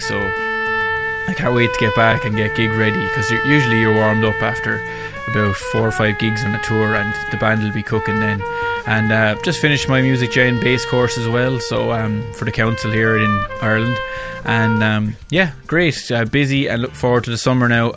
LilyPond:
\new Staff \with { instrumentName = "oboe" } { \time 4/4 \tempo 4 = 129 a'2. b'4~ | b'4 a'2.~ | a'2. cis''4 | b'8 fis'8 gis'2.~ |
gis'4 a'4 ais'4 gis'4 | ais'1~ | ais'2. c''4 | d''4 c''2 ais'4 | }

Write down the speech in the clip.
So I can't wait to get back and get gig ready because usually you're warmed up after about four or five gigs on a tour, and the band will be cooking then. And uh, just finished my music gen bass course as well, so um, for the council here in Ireland. And um, yeah, great, uh, busy, and look forward to the summer now.